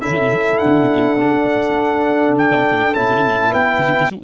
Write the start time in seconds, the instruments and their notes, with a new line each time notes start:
0.00 tuba C#4, trombone E4, horn A4, trumpet E5
0.57 tuba D4, trumpet F#5
1.17 trombone D4
2.37 trumpet G5
2.93 tuba C#4, trombone E4, trumpet A5
3.50 tuba B3, horn B4, trumpet G5